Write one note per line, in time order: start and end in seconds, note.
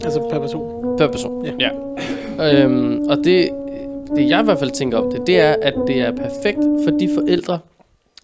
0.00 0.81 A#3
0.81 1.62 B3
1.62 2.44 C#4
2.48 3.28 D4
3.28 4.09 C#4
4.09 4.49 D4
4.49 4.90 C#4
4.94 5.31 B3
5.31 5.72 A3
5.75 6.16 B3
6.16 6.55 C#4
6.55 7.37 D4